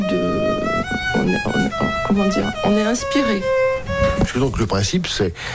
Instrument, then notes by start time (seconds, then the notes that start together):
violin
0.00 D#5
0.64 E5
0.83 F#5
1.26 G#5
1.48 F#5
1.70 E5
2.16 D#5
2.31 E5
2.43 F#5
2.54 D#5
2.99 C#5
3.40 C5
3.86 C#5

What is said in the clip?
de. Comment dire On est inspiré Parce que donc le principe c'est